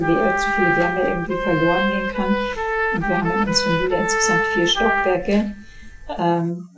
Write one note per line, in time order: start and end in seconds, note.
0.00 1.29 G4
1.29 2.13 C5
2.13 2.55 B4
2.55 2.99 A4
3.01 3.22 G4
3.24 3.45 A4
3.46 3.89 B4
3.89 4.74 A4
4.74 5.18 G4